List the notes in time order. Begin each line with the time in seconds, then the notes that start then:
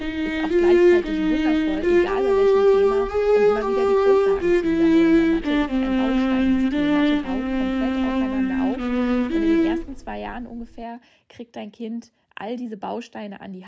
0.00 D#4
0.50 F4
1.03 D#4
1.82 F4
2.07 G4
3.09 G#4
3.61 G4
4.41 F4
4.63 E4
5.44 D4
5.68 C4
6.71 D4
7.24 C4
8.78 B3
9.29 E4